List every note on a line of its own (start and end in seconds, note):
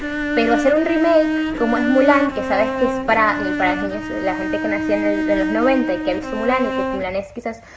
0.00 0.76 D4
0.76 1.54 D#4
1.57 2.30 D4
2.30 3.07 C4
3.15 3.90 D4
3.90 6.22 D#4
6.22 7.00 C4